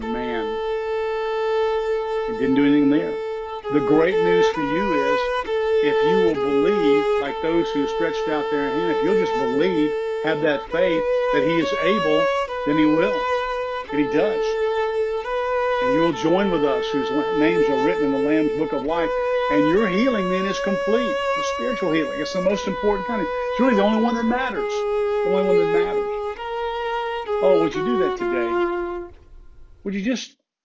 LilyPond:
\new Staff \with { instrumentName = "violin" } { \time 4/4 \tempo 4 = 66 a'1 | gis'8 a'8 b'4 a'4 gis'4 | a'2.~ a'8. b'16~ | b'8. cis''4 b'4. a'8.~ |
a'8. b'4 a'2~ a'16~ | a'8. b'4 cis''2~ cis''16~ | cis''8. b'2~ b'16 gis'4~ | gis'4 ais'4 gis'8 fis'8 f'4 | }